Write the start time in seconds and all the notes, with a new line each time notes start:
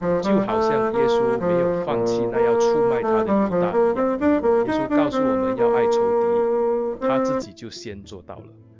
0.01 F3
0.23 G3
0.46 A3
0.92 A#3
1.39 F3
1.86 A#2
2.33 A#3
3.01 A3
3.26 G3
3.49 F3
3.71 A#3
3.94 C4
4.20 D4
4.42 A#3
4.66 D#4
4.89 D4
5.11 C4
5.57 A#3
7.00 C4